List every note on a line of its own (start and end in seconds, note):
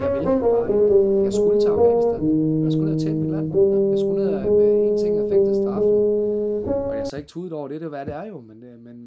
0.00 0.21 C#4
0.25 0.42 C4
0.42 0.64 A#3
0.67 0.89 G#3
0.89 1.32 G3
1.32 1.76 G#3
1.76 2.18 A#3
2.18 3.51 D#3
3.53 4.41 G3
4.43 5.30 G#3
5.30 5.74 G3
5.75 6.63 G#3
6.66 7.10 C#4